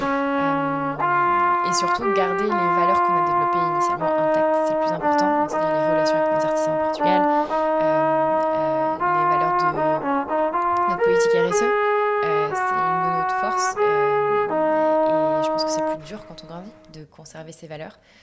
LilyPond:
\new Staff \with { instrumentName = "trombone" } { \time 4/4 \tempo 4 = 120 cis'2 f'2 | g'4 f'2. | dis'2 d'4 dis'4~ | dis'2 d'4 dis'4~ |
dis'2 f'4. dis'8 | cis'8 dis'8 f'4 ais'4 gis'4~ | gis'4 fis'2~ fis'8 gis'8~ | gis'4 dis'2. | }